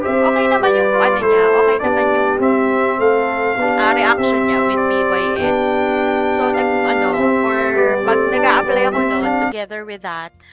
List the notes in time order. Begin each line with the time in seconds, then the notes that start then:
0.00 G4 C5 E5
0.06 C4
0.60 G3 B4 D5
0.93 F4
1.18 A3 E4 A4 C5
1.79 B3 D4 G4 D5
2.39 C4 E5
2.98 A3 A4 F5
3.56 B3 D4 G4
4.17 C4 E5
4.76 D5
5.36 B3 D4 G5
6.54 F5
7.13 C4 E5
7.73 G3 B3 D5
8.03 A3 C4
8.32 B3 D4
8.62 G3 B3
8.91 C4 E5
9.22 D4 F5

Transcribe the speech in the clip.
okay naman yung ano niya, okay naman yung uh, reaction niya with BYS. So, nag, ano, for, pag nag apply ako noon, together with that,